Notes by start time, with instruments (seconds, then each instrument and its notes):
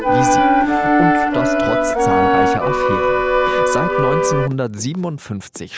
0.00 bassoon B3, clarinet D4, oboe B4, flute G5
0.35 bassoon C#4
0.65 bassoon D4, oboe A4, flute F#5
1.29 bassoon C#4, oboe B4, flute E5
1.63 bassoon B3
1.93 bassoon A#3, clarinet C#4, oboe C#5, flute F#5
2.58 bassoon B3, clarinet F#4, oboe B4, flute D5
3.86 clarinet G4